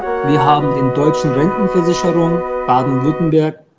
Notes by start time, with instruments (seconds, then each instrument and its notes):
0.00 bassoon A#3, horn F#4, flute C#5 F#5
0.57 bassoon B3, flute B4 D#5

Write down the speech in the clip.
Wir haben den Deutschen Rentenversicherung Baden-Württemberg,